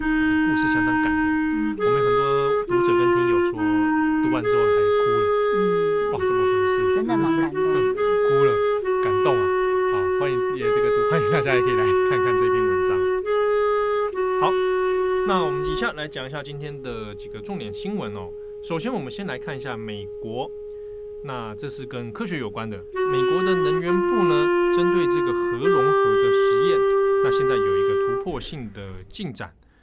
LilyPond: \new Staff \with { instrumentName = "clarinet" } { \time 4/4 \tempo 4 = 68 dis'2 gis'4 f'4 | dis'4 gis'2 fis'4 | e'8 fis'8 gis'4 fis'2 | gis'4 fis'2 gis'4 |
fis'2 gis'2~ | gis'1~ | gis'2 fis'4 f'4~ | f'4 g'2. | }